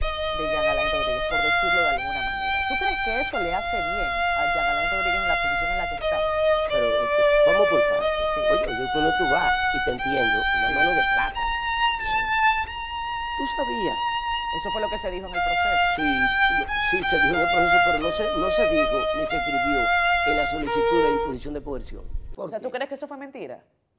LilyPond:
\new Staff \with { instrumentName = "violin" } { \time 4/4 \tempo 4 = 90 dis''2 f''4 g''4~ | g''4 f''2.~ | f''4 dis''4 d''2 | dis''4 fis''2 g''4~ |
g''4 ais''4 a''4 ais''4~ | ais''2. f''4 | g''4 gis''8 g''8 f''4 dis''4~ | dis''4 f''2 ais'4 | }